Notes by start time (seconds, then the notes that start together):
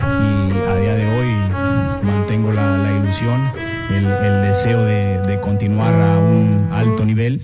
0.00 C#4
0.51 A#3
1.00 D#4
1.51 C#4
2.03 G#3
2.54 C#4
3.04 D#4
3.56 E4
4.03 B3
5.81 E3
6.80 A3